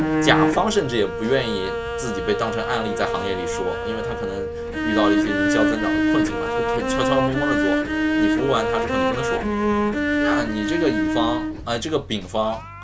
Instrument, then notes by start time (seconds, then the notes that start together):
cello
0.00 D#3
0.55 A#3
4.73 D#4
5.26 D4
5.75 D#4
6.28 A#3
6.80 C4
7.33 D4
7.86 D#4
8.38 A#3
8.88 C4
9.14 A#3
9.42 G#3
9.93 D4
10.46 D#4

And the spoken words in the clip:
甲方甚至也不愿意自己被当成案例在行业里说，因为他可能遇到了一些营销增长的困境嘛，偷偷悄悄摸摸的做。你服务完他之后，你不能说，那你这个乙方啊，这个丙方